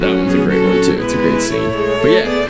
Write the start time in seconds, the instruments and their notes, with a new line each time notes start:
0.00 cello F#3, viola A3, violin C#4 F#4
0.26 viola B3, violin G#4
0.48 viola C#4, violin F#4 A4
0.97 cello G#3, viola B3, violin E4 B4
1.46 cello A3, viola A3, violin C#5
1.74 viola G#3
1.98 viola A3, violin A4
2.22 viola B3, violin G#4 D5